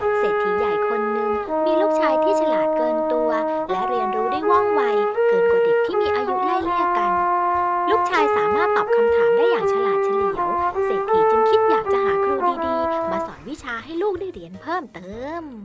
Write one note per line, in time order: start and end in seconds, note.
0.00 1.47 G#4
1.47 3.68 D#4
3.68 4.42 F#4
4.42 5.14 G#4
5.14 5.88 A#4
5.92 6.26 G#4
6.26 6.63 F#4
6.64 8.12 F4
8.16 8.87 G#4
8.87 9.60 A#4
9.60 10.34 G4
10.36 10.73 F4
10.74 11.07 G4
11.07 11.81 A4
11.85 12.39 G4
12.39 12.55 F4
12.55 13.29 E4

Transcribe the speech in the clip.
เศรษฐีใหญ่คนหนึ่งมีลูกชายที่ฉลาดเกินตัวและเรียนรู้ได้ว่องไวเกินกว่าเด็กที่มีอายุไล่เลี่ยกันลูกชายสามารถตอบคำถามได้อย่างฉลาดเฉลียวเศรษฐีจึงคิดอยากจะหาครูดีๆ มาสอนวิชาให้ลูกได้เรียนเพิ่มเติม